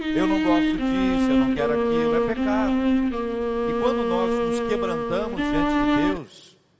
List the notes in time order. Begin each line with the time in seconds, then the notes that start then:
0.00 D#4
0.78 C4
1.57 A#3
2.36 C4
3.11 A#3
5.37 D4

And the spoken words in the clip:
Eu não gosto disso, eu não quero aquilo. É pecado. E quando nós nos quebrantamos diante de Deus,